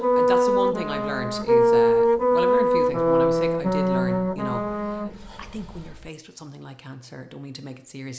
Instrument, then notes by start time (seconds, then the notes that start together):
bassoon
0.00 B3
0.72 G#3
1.46 A#3
2.18 B3
2.92 E3
3.63 F#3
4.36 G#3